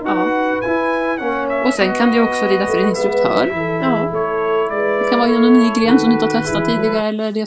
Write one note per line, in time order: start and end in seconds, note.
0.00 0.58 D#4
0.00 0.63 F#4
0.00 1.19 B4
0.00 0.61 F#5
0.61 1.18 E4
0.61 1.20 E4
0.61 1.17 G#5
1.17 1.78 A#3
1.17 1.77 C#4
1.17 1.77 C#5
1.17 1.46 F#5
1.49 1.77 E5
1.77 2.66 B3
1.77 2.94 F#4
1.77 3.54 B4
1.77 2.94 D#5
2.67 2.96 A3
2.94 3.23 G#3
2.94 3.49 B3
2.94 4.11 E5
3.23 3.52 F#3
3.49 4.10 E3
3.49 5.82 E4
3.56 3.83 A4
3.83 4.10 G#4
4.10 4.70 A3
4.10 4.68 A4
4.10 4.69 C#5
4.69 5.25 G#3
4.69 5.27 B4
4.69 5.27 D5
5.25 5.83 A3
5.25 6.42 A4
5.25 5.86 C#5
5.84 6.42 D#3
5.84 6.44 F#4
5.84 7.02 B4
6.42 6.75 E3
6.42 7.02 E4
6.42 6.71 G#4
6.73 7.02 F#3
6.73 7.02 A4